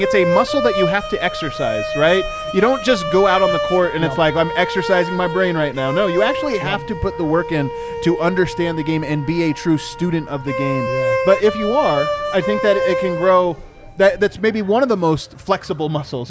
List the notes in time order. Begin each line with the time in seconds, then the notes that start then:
0.00 C5
0.47 D5
0.99 D#5
2.86 D5
3.82 A#4
5.75 C5
6.68 A#4
10.47 C5
11.44 D5
12.40 C5